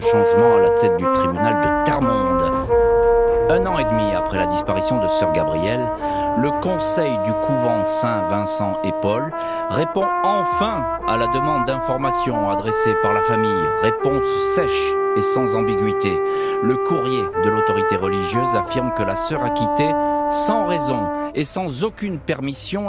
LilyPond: \new Staff \with { instrumentName = "trombone" } { \time 4/4 \tempo 4 = 90 ais4. c'8 d'4 c'4 | ais4. dis'4 d'8 dis'4~ | dis'4 d'4 dis'2~ | dis'2 e'4 f'4 |
e'8 f'4 e'8 f'8 d'8 a'4~ | a'4 g'2.~ | g'2 a'4 g'8 f'8 | e'4 d'2. | }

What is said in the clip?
changements à la tête du tribunal de Termonde. Un an et demi après la disparition de sœur Gabrielle, le conseil du couvent Saint-Vincent et Paul répond enfin à la demande d'information adressée par la famille. Réponse sèche et sans ambiguïté. Le courrier de l'autorité religieuse affirme que la sœur a quitté sans raison et sans aucune permission